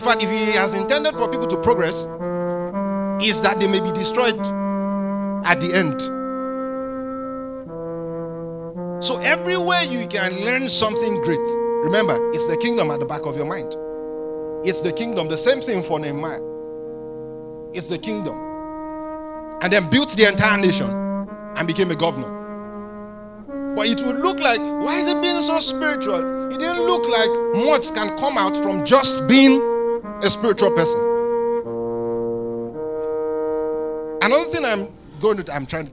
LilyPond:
\new Staff \with { instrumentName = "bassoon" } { \time 4/4 \tempo 4 = 55 a4 e4 f8 g8 a4 | g4 c'2 e4 | f2 ais2 | dis1~ |
dis8 dis'2 g4 gis8~ | gis4. cis'4 d'4 c'8~ | c'8 ais4 dis'8 d'8 c'8 ais8 gis8 | ais4 ais,4 dis2 | }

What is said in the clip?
fact, if he has intended for people to progress, is that they may be destroyed at the end. So, everywhere you can learn something great, remember, it's the kingdom at the back of your mind. It's the kingdom. The same thing for Nehemiah. It's the kingdom. And then built the entire nation and became a governor. But it would look like, why is it being so spiritual? It didn't look like much can come out from just being a spiritual person. Another thing I'm going to I'm trying to